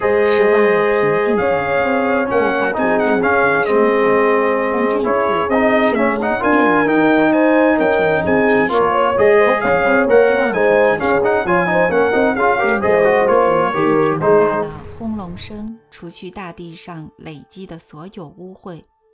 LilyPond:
<<
  \new Staff \with { instrumentName = "trumpet" } { \time 4/4 \tempo 4 = 131 dis''2. f''4~ | f''4 fis''4 gis''8 fis''8 f''4 | dis''2. cis''4 | dis''4 e''8 fis''8 gis''4 g''4 |
gis''4 g''4 gis''4 cis''4 | dis''4 f''4 fis''4 gis''4 | f''8 fis''8 gis''4 fis''4 f''4 | dis''4 cis''2 c''4 | }
  \new Staff \with { instrumentName = "horn" } { \time 4/4 c''2. cis''4~ | cis''2 gis'2~ | gis'1~ | gis'2 ais'2 |
c''4 ais'4 gis'4 ais'8 cis''8~ | cis''8 c''8 cis''2 c''4 | gis'4 cis''8 c''8 ais'4 gis'8 ais'8 | c''2 ais'4 gis'4 | }
  \new Staff \with { instrumentName = "trombone" } { \time 4/4 gis'1~ | gis'4 cis'4 dis'4 cis'4 | c'2. e'4 | dis'4 cis'8 dis'8 f'4 dis'4~ |
dis'2. f'4 | gis'2 ais'4 dis'4 | cis'8 dis'8 f'8 dis'8 cis'8 dis'8 f'8 g'8 | gis'8 fis'8 f'4 g'4 dis'4 | }
  \new Staff \with { instrumentName = "tuba" } { \time 4/4 gis2. cis'4 | c'4 ais4 c'4 cis'4 | gis2. cis'4 | c'4 cis'4 d'4 dis'4~ |
dis'4 cis'4 c'4 ais4 | gis4 cis'8 c'8 ais4 gis4 | cis'4 f4 ais8 c'8 cis'4 | gis4 ais4 dis4 gis4 | }
>>